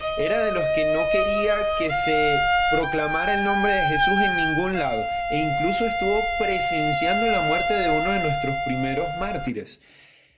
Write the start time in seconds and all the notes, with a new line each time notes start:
0.00 D#5
1.88 F5
2.82 G5
4.73 F5